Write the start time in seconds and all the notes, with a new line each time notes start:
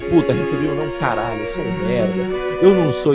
0.00 C#4 F4 G#4 C#5
0.76 A#3 A#4
1.53 F#3 F#4
2.28 B3 B4 D5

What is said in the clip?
puta, recebi um não, caralho, eu sou um merda, eu não sou